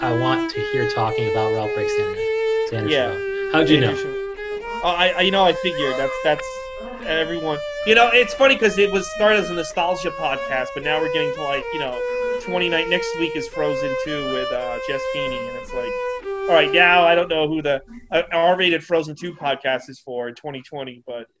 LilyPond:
\new Staff \with { instrumentName = "violin" } { \time 4/4 \tempo 4 = 111 e'4 gis'4 a'4 gis'4 | a'4 g'2. | gis'8 ais'8 c''2.~ | c''4 d''2. |
dis''2 cis''2 | b'4 cis''8 ais'8 b'4 ais'4~ | ais'4 c''4 d''4 c''4~ | c''4 b'4 g'2 | }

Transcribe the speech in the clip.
I want to hear talking about Ralph breaks the internet. It's Andrew yeah. Chavone. How'd you Andrew know? I, I, you know, I figured that's that's everyone. You know, it's funny because it was started as a nostalgia podcast, but now we're getting to like, you know, 29. Next week is Frozen 2 with uh, Jess Feeney, and it's like, all right, now I don't know who the uh, R-rated Frozen 2 podcast is for in 2020, but